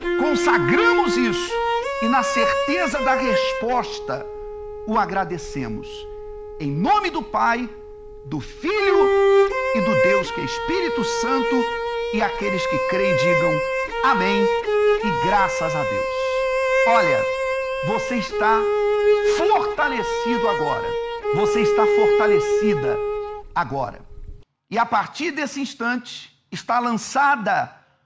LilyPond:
\new Staff \with { instrumentName = "violin" } { \time 4/4 \tempo 4 = 82 f'2 ais'8 cis''4. | c''4 gis'2.~ | gis'1 | g'4 c''4 ais'2~ |
ais'4 c''2 ais'4 | gis'8 ais'8 c''2.~ | c''4 gis'2 ais'4~ | ais'4 gis'2. | }